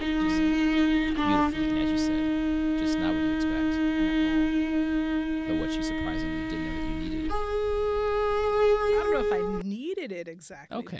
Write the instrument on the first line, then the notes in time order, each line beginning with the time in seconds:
viola
0.00 D#4
1.16 D4
1.52 D#4
7.29 G#4